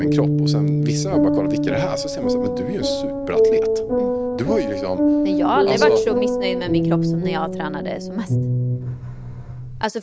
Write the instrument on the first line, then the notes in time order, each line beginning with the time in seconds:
tuba
0.00 D3
1.12 D4
1.68 C#4
2.22 B3
2.80 C#4
3.33 A3
3.89 B3
4.45 C#4
4.96 D4
5.54 G3
5.78 A3
6.09 B3
6.66 E3
7.20 F#3
8.28 B2